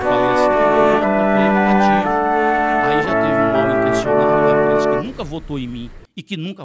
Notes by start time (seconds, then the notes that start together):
0.00 B3 D4 F#4 D5
0.53 A3
1.01 G3 B4 E5
1.53 F#5
1.78 G5
2.03 A3 A4 F#5
3.05 A2 C#4 E5
3.53 G4
4.03 D3 A3 F#4 D5